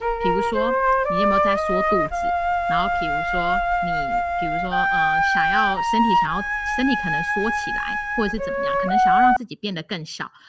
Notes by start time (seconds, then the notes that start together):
0.00 A#4
0.53 C5
1.04 D5
1.55 D#5
2.10 F5
4.70 G5
5.75 A#5
6.27 G#5
8.37 C#5
8.88 F#5